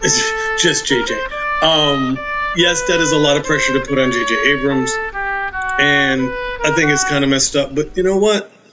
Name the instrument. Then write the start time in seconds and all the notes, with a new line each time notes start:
oboe
0.00 A4
0.89 A#4
1.07 C5
1.30 D5
1.69 D#5
2.15 D5
2.58 B4
3.43 C5
3.86 C#5
4.69 A4
5.12 G4
5.51 F#4
6.17 B4
6.58 A#4
6.80 F#4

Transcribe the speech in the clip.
it's just JJ. Um, yes, that is a lot of pressure to put on JJ Abrams, and I think it's kind of messed up. But you know what?